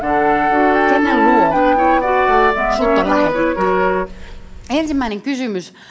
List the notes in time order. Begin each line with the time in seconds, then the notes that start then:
0.00 D3 D4 A4 F#5
0.49 D4 F#4
0.74 G5
1.01 C#4 E4 A5
1.50 B3 D4 B4 G5
1.76 E4 C#5
2.00 F#4 D5 F#5
2.27 A3
2.54 G#3 B3 E5
2.78 A#3 C#4 C#5
3.03 B3 D4 B4 D5
3.33 E4 C#5
3.55 F#3 F#4 A#4